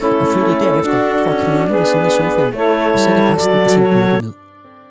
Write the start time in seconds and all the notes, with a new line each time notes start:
0.00 A3 C#4 E4 A4
0.83 D4 F#4
1.28 C#4
1.69 B3 G#4 B4
2.52 A3 E4 A4 C#5
2.94 G3
3.37 F#3 F#4 D5
3.80 C#5